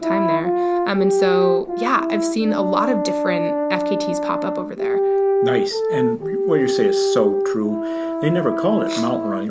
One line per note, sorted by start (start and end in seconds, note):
0.01 0.43 E4
0.43 0.91 F4
0.93 1.65 G4
1.67 1.91 F4
1.92 2.39 E4
2.39 4.76 D4
4.76 5.71 G4
5.71 6.18 A4
6.21 7.60 G4
7.60 9.49 E4